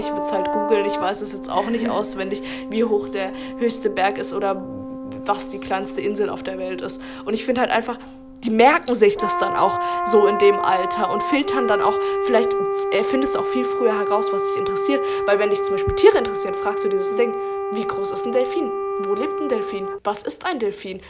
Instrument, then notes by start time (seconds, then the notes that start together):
trombone
0.00 D4
1.10 C4
9.17 F4
11.40 G4